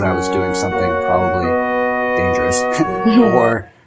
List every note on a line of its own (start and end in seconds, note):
0.00 0.71 F#3
0.00 0.71 C#4
0.00 0.73 A#4
0.00 1.43 F#5
0.71 1.41 A#3
0.71 3.53 F#4
0.71 1.40 C#5
1.40 2.82 B3
1.40 2.81 B4
1.40 2.81 D#5
2.81 3.53 F#3
2.81 3.53 A#4
2.81 3.17 C#5
3.20 3.53 D#5